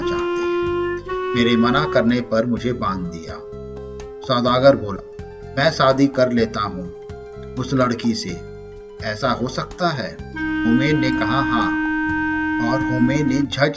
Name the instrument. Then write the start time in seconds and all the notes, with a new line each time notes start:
clarinet
0.00 F4
1.06 F#4
2.07 G#4
10.33 D#4